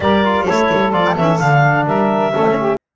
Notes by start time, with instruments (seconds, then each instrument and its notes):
0.00 double bass G3, trombone G4, saxophone A#4, clarinet D5
0.24 trombone F4
0.44 double bass A3, trombone E4, saxophone A4, clarinet C#5
0.72 double bass G3
0.92 double bass F3, trombone F4, clarinet D5
1.16 double bass E3, trombone C#4, clarinet E5
1.38 double bass D3, trombone D4, clarinet F5
1.86 double bass G3, saxophone A#4, clarinet E5
2.32 double bass A3, trombone C#4, saxophone A4
2.59 saxophone G4